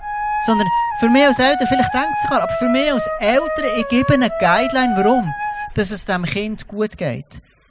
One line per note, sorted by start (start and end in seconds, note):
0.00 0.48 G#5
0.48 0.90 A#5
0.90 1.38 G#5
1.42 1.88 F#5
1.88 2.36 G#5
2.36 2.84 E5
2.84 3.19 D#5
3.24 3.33 F#5
3.33 3.79 D#5
3.79 4.27 C#5
4.28 4.75 E5
4.76 5.24 F#5
5.24 5.72 G#5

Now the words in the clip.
Sondern für mich als Eltern, vielleicht denkt es sogar, aber für mich als Eltern, ich gebe eine Guideline, warum? Dass es dem Kind gut geht.